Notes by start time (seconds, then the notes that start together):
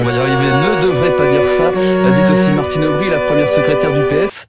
0.00 A#3 F#4 C#5 F#5
0.86 B3 B4 D5
1.74 F#3 A#4 C#5
2.58 B3 B4 D5
3.46 G4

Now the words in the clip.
on va y arriver, ne devrait pas dire ça, a dit aussi Martine Aubry, la première secrétaire du PS,